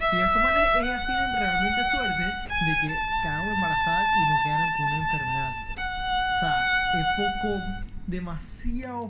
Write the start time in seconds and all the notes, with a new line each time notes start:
0.00 E5
0.82 F#5
2.49 G#5
2.88 A5
5.76 F#5